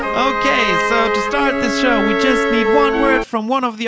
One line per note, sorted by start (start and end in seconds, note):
0.00 1.32 G#3
0.00 1.94 G#4
0.00 1.31 C5
0.00 1.30 D#5
1.31 2.61 C#4
1.31 3.24 C#5
1.31 2.92 E5
1.96 2.93 A4
2.61 3.24 A3
2.92 3.24 E4
2.92 3.08 F#5
3.11 3.24 G5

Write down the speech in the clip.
Okay, so to start this show, we just need one word from one of the